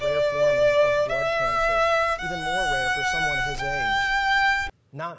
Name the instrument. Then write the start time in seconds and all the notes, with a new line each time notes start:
violin
0.00 D5
1.09 E5
2.18 F#5
3.58 G5